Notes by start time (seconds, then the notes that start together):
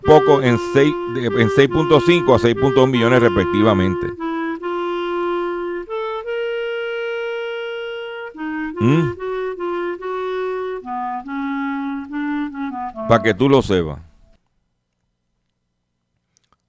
0.02 G4
0.43 F4
1.27 G4
1.67 F4
2.53 G4
2.91 F4
4.16 E4
4.60 F4
5.86 A4
6.23 A#4
8.34 D#4
8.73 F4
9.16 F#4
9.56 F4
9.98 F#4
10.81 B3
11.23 C#4
12.09 D4
12.50 C#4
12.70 B3
12.93 A3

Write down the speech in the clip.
poco en 6.5 a 6.2 millones respectivamente. ¿Mm? Para que tú lo sepas.